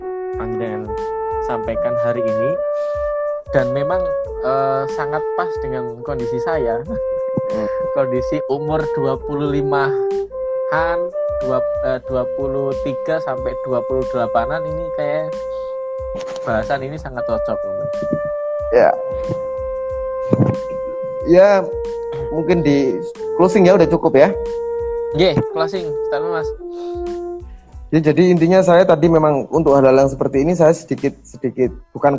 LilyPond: \new Staff \with { instrumentName = "horn" } { \time 4/4 \tempo 4 = 70 fis'4 a'4 d''8 cis''8 d''4 | cis''4 a'2 ais'4 | c''2 ais'8. a'16 g'4 | c''4 d''4 c''2~ |
c''1 | d''2 c''2~ | c''4 ais'2 a'4 | ais'4. a'16 g'16 a'4 f'4 | }